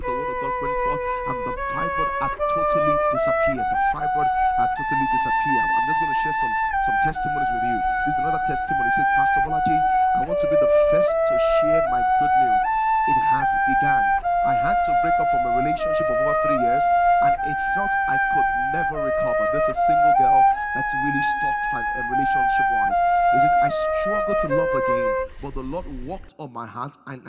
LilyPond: \new Staff \with { instrumentName = "flute" } { \time 4/4 \tempo 4 = 76 b'2 cis''4 d''4 | e''8 fis''16 g''16 fis''4 a''2~ | a''8 g''8 fis''2 g''4 | fis''4 d''4 e''4 fis''4 |
a''4 g''4 f''2 | dis''4 f''4 g''2 | dis''4 f''8 g''8 gis''2 | g''4 f''4 dis''4 c''4 | }